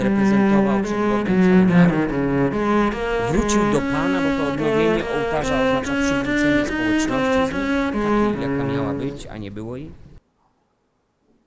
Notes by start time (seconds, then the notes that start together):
0.00 G3
0.84 G#3
1.27 F#3
1.69 F3
1.88 D#3
2.10 C#3
2.52 G#3
2.92 A#3
3.36 G#3
3.76 C#4
4.58 A3
5.00 A#3
5.42 C4
5.84 C#4
6.25 D4
6.68 D#4
7.08 C4
7.51 C#4
7.93 G#3
8.33 C#3